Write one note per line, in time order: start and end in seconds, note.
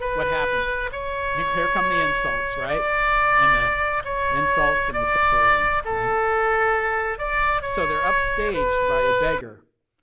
0.00 0.90 B4
0.92 2.68 C#5
2.68 4.02 D5
4.04 4.93 C#5
4.93 5.82 D5
5.85 7.18 A4
7.18 7.61 D5
7.61 8.51 C#5
8.53 9.41 B4